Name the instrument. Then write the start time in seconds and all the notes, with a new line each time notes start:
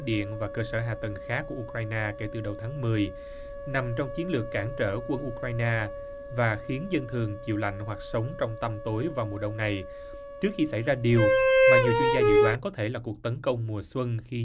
violin
0.00 C#5
11.16 C5
11.84 A#4
12.18 G#4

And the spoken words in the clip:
điện và cơ sở hạ tầng khác của Ukraine kể từ đầu tháng 10, nằm trong chiến lược cản trở quân Ukraine và khiến dân thường chịu lạnh hoặc sống trong tăm tối vào mùa đông này, trước khi xảy ra điều mà nhiều chuyên gia dự đoán có thể là cuộc tấn công mùa xuân khi